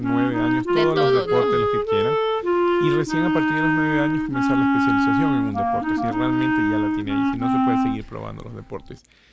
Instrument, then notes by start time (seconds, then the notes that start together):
clarinet
0.00 C#4
0.30 D#4
0.64 F4
0.92 G4
1.24 G#4
1.85 A4
2.42 F4
3.06 D#4
4.30 C#4
5.52 A#3
5.82 D#4
5.97 A#3
6.11 D#4
7.04 C#4
7.36 C4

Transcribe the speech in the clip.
9 años, todos los deportes los que quieran. Y recién a partir de los 9 años comenzar la especialización en un deporte, si realmente ya la tiene ahí, si no se puede seguir probando los deportes.